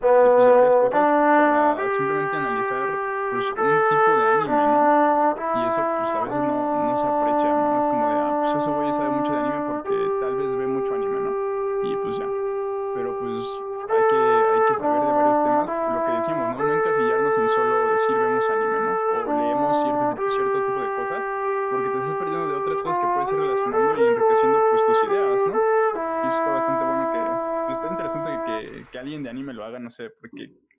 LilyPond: \new Staff \with { instrumentName = "trombone" } { \time 4/4 \tempo 4 = 67 b4 d'4 g'2 | a'4 d'4 e'4 d'4~ | d'2. g'4~ | g'2.~ g'8 a'8~ |
a'8 d'4 e'4 a'4.~ | a'4. d'4 g'4.~ | g'4. f'8 g'8 a'16 ais'16 a'4 | g'8 a'8 e'2. | }